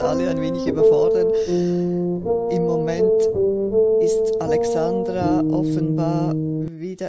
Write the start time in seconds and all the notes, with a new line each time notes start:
0.00 C4
0.77 A3
1.46 F3
2.24 A#3
2.96 A3
3.34 G3
3.70 A3
4.45 A#3
5.21 D#3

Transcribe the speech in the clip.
alle ein wenig überfordern? Im Moment ist Alexandra offenbar wieder,